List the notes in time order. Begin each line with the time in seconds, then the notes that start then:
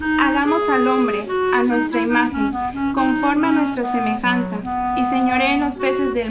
0.00 D#4
0.44 G#4
1.26 F#4
1.68 D#4
1.89 E4
2.07 D#4
2.31 C#4
2.51 B3
2.73 C#4
2.94 D#4
3.35 C#4
3.79 B3
4.20 F#3
4.62 B3
5.76 F#4